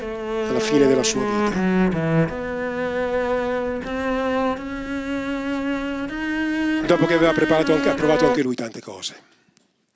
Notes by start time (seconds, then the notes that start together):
0.00 A3
1.13 G#3
1.54 F#3
1.93 E3
2.29 B3
3.84 C4
4.57 C#4
6.09 D#4
6.87 E4
7.26 D#4
7.61 C#4
8.00 B3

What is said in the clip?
alla fine della sua vita. Dopo che aveva anche, approvato anche lui tante cose.